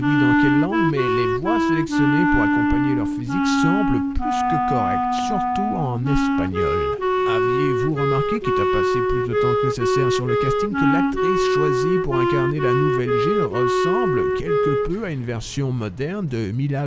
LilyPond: \new Staff \with { instrumentName = "clarinet" } { \time 4/4 \tempo 4 = 129 d'4. e'8 fis'4 e'4 | d'2. cis'4~ | cis'4 b2.~ | b4 cis'4 gis'4 fis'4~ |
fis'4 gis'4 fis'2 | gis'4 fis'4 gis'4 cis'4 | fis'2 f'4 fis'4 | gis'4 fis'2 gis'4 | }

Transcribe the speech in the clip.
oui dans quelle langue, mais les voix sélectionnées pour accompagner leur physique semblent plus que correctes, surtout en espagnol. Aviez-vous remarqué, qu'il t'a passé plus de temps que nécessaire sur le casting, que l'actrice choisie pour incarner la nouvelle Gilles ressemble quelque peu à une version moderne de Mila